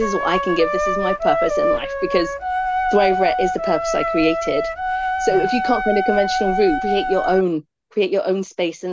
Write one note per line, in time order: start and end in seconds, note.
0.00 0.58 C#5
0.58 1.17 D5
1.19 1.49 E5
1.49 1.78 D5
1.80 2.38 C#5
2.38 3.56 F#5
3.56 4.75 E5
4.75 7.41 F#5